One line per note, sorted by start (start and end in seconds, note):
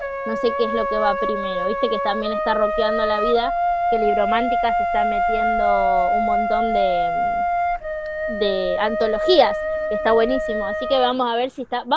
0.00 2.22 C#5
2.22 3.33 D#5
3.33 7.78 F5
7.80 11.12 D#5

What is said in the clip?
No sé qué es lo que va primero. Viste que también está roqueando la vida, que Libromántica se está metiendo un montón de, de antologías, que está buenísimo. Así que vamos a ver si está.